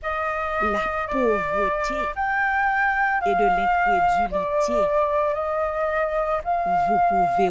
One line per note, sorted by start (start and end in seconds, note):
0.02 1.07 D#5
1.07 2.14 D5
2.15 3.20 G5
3.20 4.28 F5
4.31 5.34 D5
5.34 6.41 D#5
6.44 7.49 F5